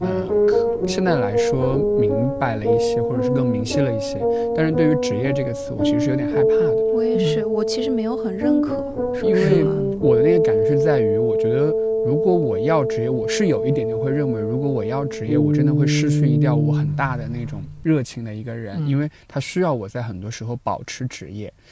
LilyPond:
\new Staff \with { instrumentName = "tuba" } { \time 4/4 \tempo 4 = 114 fis8 gis8 ais8 fis8 b8 ais8 b16 gis8. | cis'4 ais4 b4 cis'4 | ais4 b4 cis'4 d'4 | a1 |
d'8 cis'8 b8 a8 g4 a4~ | a1~ | a1~ | a4 d2. | }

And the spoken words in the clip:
呃，可现在来说明白了一些，或者是更明晰了一些。但是对于“职业”这个词，我其实是有点害怕的。我也是，我其实没有很认可，因为我的那个感觉是在于，我觉得。如果我要职业，我是有一点点会认为，如果我要职业，我真的会失去掉我很大的那种热情的一个人，因为他需要我在很多时候保持职业。